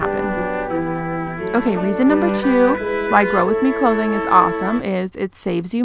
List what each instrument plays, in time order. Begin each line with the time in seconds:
0.00 tuba G3, cello B3, trumpet D4, flute G4
0.36 tuba F#3
0.69 tuba E3, trumpet E4
1.36 tuba F#3, cello A3, flute A4
1.75 trumpet D4
2.06 tuba G3, cello G3, flute B4
2.41 cello B3, trumpet G4
2.74 tuba G#3, cello E4, trumpet B4
3.12 cello F4
3.43 tuba A3, cello E4, trumpet A4, flute C#5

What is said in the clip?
happen. Okay, reason number two why Grow With Me clothing is awesome is it saves you